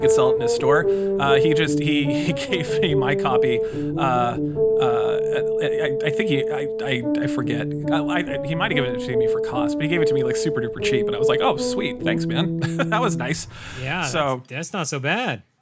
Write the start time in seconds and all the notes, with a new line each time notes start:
0.00 A3
0.39 A#3
0.60 A3
0.82 G3
1.26 A3
1.65 D3
2.04 D4
2.27 C#4
2.47 B3
2.66 A3
2.88 G3
3.29 A3
3.73 D3
3.92 E3
4.14 F#3
4.33 D3
4.54 A3
7.03 D4
7.43 D3
7.84 D4
8.27 C#4
8.71 B3
9.11 A3
9.54 D4
9.94 A3
10.78 G#3
11.17 A3
11.57 B3
12.00 E3